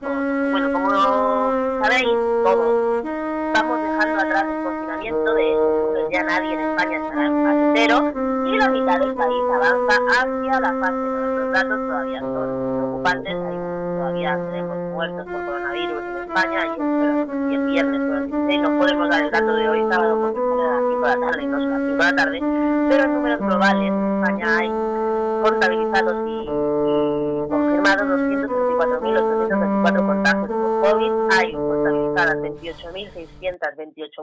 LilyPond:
\new Staff \with { instrumentName = "bassoon" } { \time 4/4 \tempo 4 = 59 cis'4 c'4 ais4 dis'4~ | dis'4 dis4 dis'4 d'4 | c'4 b4 c'2 | c4 f2 f'4 |
e'8 d'8 cis'4 d'4 a4 | b4 cis'4 d'4 g4 | a2 d4 d'8 cis'8 | b8 a8 g4 a4 d4 | }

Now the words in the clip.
todo, todo. Bueno, como sabéis, todos, vamos dejando atrás el confinamiento, de hecho el lunes ya nadie en España estará en fase cero, y la mitad del país avanza hacia la fase 2. Los datos todavía son preocupantes, hay un todavía tenemos muertos por coronavirus en España, ayer fueron ayer viernes fueron 16, no podemos dar el dato de hoy sábado porque sale a las 5 de la tarde y no son las 5 de la tarde, pero en números globales en España hay contabilizados y, y confirmados 234.824 contagios por COVID, hay contabilizadas 28.628